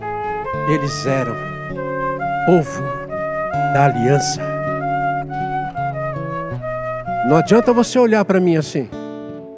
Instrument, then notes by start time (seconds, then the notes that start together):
flute
0.00 G#4
0.45 C5
0.87 D#5
1.75 C5
2.19 F5
2.63 C#5
3.08 D#5
3.50 F5
3.91 F#5
4.36 D#5
4.80 F5
5.28 F#5
5.74 F5
5.92 D#5
6.12 C#5
6.60 D#5
7.04 F5
7.47 D#5
7.64 C#5